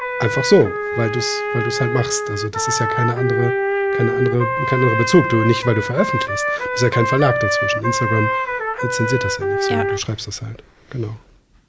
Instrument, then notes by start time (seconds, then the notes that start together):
trumpet
0.00 B4
0.64 G#4
2.53 A4
3.16 G4
4.39 C5
5.61 B4
5.97 C5
6.27 D5
6.59 B4
6.91 C5
7.18 D5
7.83 C5
8.46 B4
8.59 A4
8.78 B4
9.40 G4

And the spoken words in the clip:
Einfach so, weil du es weil halt machst. Also das ist ja keine andere, keine andere, kein anderer Bezug. Du nicht, weil du veröffentlichst. Du hast ja kein Verlag dazwischen. Instagram äh, zensiert das ja nicht, sondern ja. du schreibst das halt. Genau.